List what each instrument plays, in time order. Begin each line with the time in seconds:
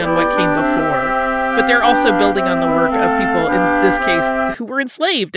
0.00 bassoon B3, clarinet E4, oboe G4, flute D5
0.32 clarinet D4
0.55 bassoon C4, flute E5
0.82 clarinet C4
1.51 flute F5
1.81 bassoon B3, clarinet D4, flute G5
2.07 flute F5
2.34 bassoon C4, clarinet C4, flute E5
2.65 bassoon B3
2.90 bassoon A3, oboe A4, flute F5
3.44 bassoon B3, clarinet D4, oboe G4
3.97 bassoon C4, clarinet C4, flute E5